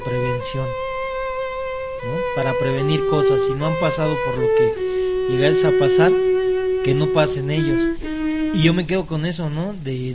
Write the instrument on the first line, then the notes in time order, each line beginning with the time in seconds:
viola
0.00 B4
0.40 C5
1.99 B4
2.77 G4
3.59 C5
3.98 B4
4.37 A4
4.75 F#4
7.56 E4
8.03 D#4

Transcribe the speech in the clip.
prevención, ¿no? Para prevenir cosas, si no han pasado por lo que llegáis a pasar, que no pasen ellos. Y yo me quedo con eso, ¿no? De